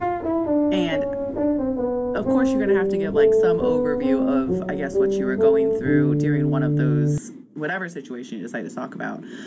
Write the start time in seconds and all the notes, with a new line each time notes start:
0.00 F4
0.23 E4
0.46 D4
0.88 C#4
1.36 D4
1.58 C4
1.76 B3
2.25 C4
2.65 G3
3.14 A3
3.60 B3
4.01 C4
4.48 F#3
4.93 G3
5.37 A3
5.85 D3